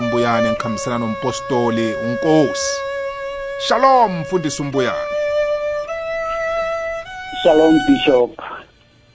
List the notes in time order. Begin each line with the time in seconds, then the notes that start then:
0.00 D5
0.60 C#5
4.73 D5
5.87 E5
7.04 F#5